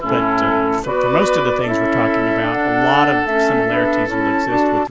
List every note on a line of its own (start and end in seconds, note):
0.00 0.83 A2
0.00 0.82 C#4
0.00 0.81 E4
0.00 0.85 A4
0.83 1.64 B3
0.83 1.65 F#4
0.83 1.62 B4
0.83 1.66 D5
1.62 2.41 C#4
1.62 2.46 E4
1.62 4.86 A4
1.62 2.47 E5
2.41 3.22 D4
2.41 3.27 D4
2.49 3.26 F#5
3.26 3.66 A3
3.26 3.67 C#4
3.26 4.07 E5
3.67 4.07 B3
3.67 4.07 D4
4.07 4.48 C#4
4.07 4.44 E4
4.07 4.87 A5
4.44 4.87 D4
4.44 4.85 F#4